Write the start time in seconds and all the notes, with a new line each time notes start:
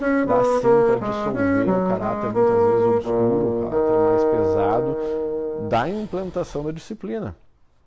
0.00 C#4
0.26 B3
0.62 A#3
1.00 G#3
1.33 C#4
1.65 F#3
1.99 G#3
2.33 A#3
3.03 A#2
3.70 D#3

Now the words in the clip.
dá sim para dissolver o caráter muitas vezes obscuro, o caráter mais pesado da implementação da disciplina.